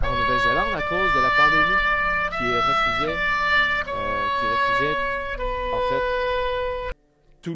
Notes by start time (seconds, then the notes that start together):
0.02 C#5
0.77 D5
2.31 E5
3.07 D5
3.86 C#5
5.38 B4